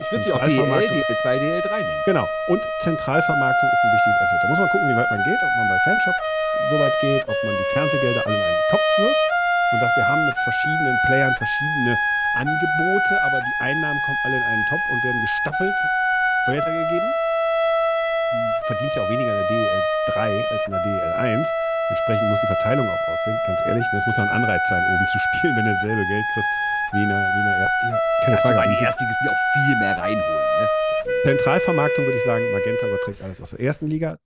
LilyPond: \new Staff \with { instrumentName = "clarinet" } { \time 4/4 \tempo 4 = 58 dis''2. f''4~ | f''4 fis''4 dis''4 cis''4 | dis''4 f''4 fis''4 gis''4 | fis''4 gis''2 fis''4 |
e''2 dis''2 | e''2. fis''4~ | fis''4 gis''4 fis''4 e''4 | fis''4 dis''4 b'2 | }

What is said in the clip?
Ich würde sie auch DL, Zentralvermarktung- DL2, DL3 nennen. Genau. Und Zentralvermarktung ist ein wichtiges Asset. Da muss man gucken, wie weit man geht, ob man bei Fanshop so weit geht, ob man die Fernsehgelder alle in einen Topf wirft und sagt, wir haben mit verschiedenen Playern verschiedene Angebote, aber die Einnahmen kommen alle in einen Topf und werden gestaffelt weitergegeben. Verdient ja auch weniger in der DL3 als in der DL1. Entsprechend muss die Verteilung auch aussehen, ganz ehrlich. Das muss ja ein Anreiz sein, oben zu spielen, wenn du dasselbe Geld kriegst wie in der, wie in der Erstliga. Keine Ja, Frage. aber die Erstligisten ja auch viel mehr reinholen. Ne? Deswegen. Zentralvermarktung würde ich sagen, Magenta überträgt alles aus der ersten Liga.